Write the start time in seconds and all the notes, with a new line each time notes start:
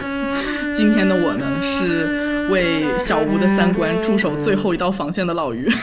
0.00 C#4
0.44 D4
1.40 C#4
1.87 D4
2.61 C#4
2.82 B3
3.07 A3
3.26 G3
3.74 A3
4.22 D3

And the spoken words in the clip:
今天的我呢，是为小吴的三观驻守最后一道防线的老于。